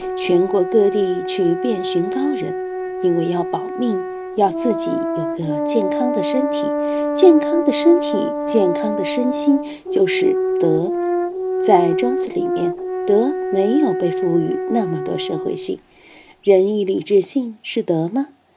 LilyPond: \new Staff \with { instrumentName = "horn" } { \time 4/4 \tempo 4 = 122 fis'1~ | fis'1~ | fis'4 e'2 d'4~ | d'1~ |
d'1 | fis'2 f'4 fis'4~ | fis'4 f'4 fis'2~ | fis'1 | }